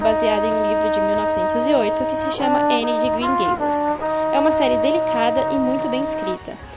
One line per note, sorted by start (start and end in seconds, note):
0.00 2.37 D#4
2.41 2.81 D4
2.81 3.21 D#4
3.21 3.58 F4
3.58 3.98 D4
4.00 6.38 D#4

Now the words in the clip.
baseada em um livro de 1908 que se chama Anne de Green Gables. É uma série delicada e muito bem escrita.